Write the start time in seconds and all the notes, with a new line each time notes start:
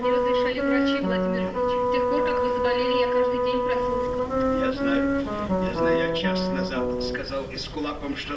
0.00 B3
0.56 C#4
1.02 F#3
1.53 B3
4.28 C4
4.74 C#4
5.24 G#3
5.48 F#3
5.73 E3
6.21 F#3
6.70 B2